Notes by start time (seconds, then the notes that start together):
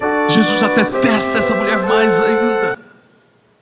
0.00 D4 F#4 A4 D5
0.46 B4
0.91 C4 G4 C5 E5
1.39 B3
1.82 A3 A4 F#5